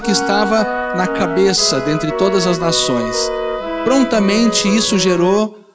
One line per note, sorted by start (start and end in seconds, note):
0.00 0.52 A#3
0.00 0.52 C#4
0.00 1.54 F#4
0.00 0.51 F#5
0.52 1.01 B3
0.52 1.03 B3
0.52 1.27 D#5
1.01 1.54 A#3
1.01 1.53 C#4
1.27 1.40 E5
1.43 1.56 F#5
1.54 2.06 G#3
1.54 2.05 G#4
1.54 2.07 B4
1.54 2.59 E5
2.06 2.57 A#3
2.06 3.60 F#4
2.06 2.58 C#5
2.57 3.08 B3
2.57 5.40 B4
2.57 3.61 D#5
3.11 3.59 A#3
3.59 4.10 G#3
3.59 4.12 E4
3.59 4.12 E5
4.12 4.62 F#3
4.12 4.38 F#4
4.12 4.63 D#5
4.38 4.87 G#4
4.62 4.87 E3
4.62 5.40 C#5
4.87 5.39 F#3
4.87 5.39 F#4